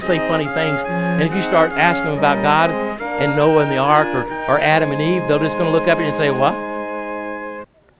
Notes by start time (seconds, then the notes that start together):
0.00 C4 D#4 G#4 D#5
0.44 C#4 F5
0.84 F3 G#5
1.28 C4 D#4 F#5
1.70 C#4 F5
2.14 G3 A#4 D#5
2.53 C4 G#4
2.59 G#3
2.97 A#3 D4 A#4 F5
3.40 D#4 G5
3.82 D4 F4 G#5
4.27 D#4 G5
4.69 G#3 C5 G#5